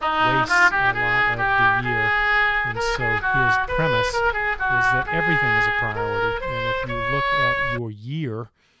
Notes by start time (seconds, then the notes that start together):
0.01 D#4
0.47 F4
0.70 G4
0.93 G#4
1.37 G4
1.84 G#4
2.75 A#4
2.99 G#4
3.21 F#4
3.67 B4
4.12 A#4
4.33 G#4
4.59 F#4
5.06 G#4
5.95 A#4
6.40 C5
6.87 C#5